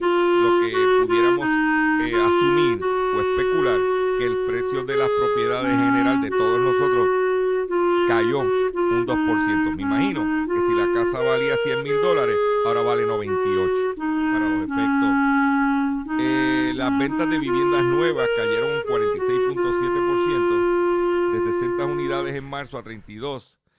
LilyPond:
\new Staff \with { instrumentName = "clarinet" } { \time 4/4 \tempo 4 = 86 f'4 fis'8 f'8 dis'4 f'4 | fis'2. gis'4 | cis'4 fis'2 f'4 | fis'8 f'8 dis'4 cis'8 dis'8 f'4 |
ais'4 gis'2 fis'4 | dis'4 cis'2 dis'4 | cis'8 dis'8 f'4 ais'4 gis'8 fis'8 | f'1 | }